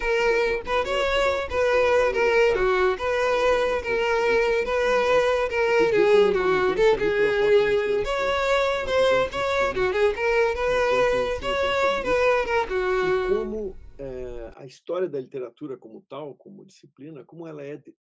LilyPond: \new Staff \with { instrumentName = "violin" } { \time 4/4 \tempo 4 = 142 ais'4. b'8 cis''4. b'8~ | b'4 ais'4 fis'4 b'4~ | b'4 ais'2 b'4~ | b'4 ais'4 gis'4 fis'4 |
a'8 gis'2~ gis'8 cis''4~ | cis''4 c''4 cis''4 fis'8 gis'8 | ais'4 b'2 cis''4~ | cis''8 b'4 ais'8 fis'2 | }